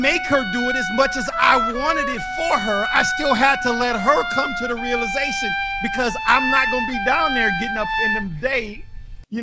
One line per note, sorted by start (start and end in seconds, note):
0.00 1.29 F#5
1.31 1.73 E5
1.73 2.16 C#5
2.16 3.88 F#5
3.88 4.74 F5
4.76 6.05 G5
6.06 6.93 A5
6.93 7.79 G5
7.81 8.24 A5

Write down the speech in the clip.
make her do it as much as I wanted it for her. I still had to let her come to the realization because I'm not going to be down there getting up in them day, you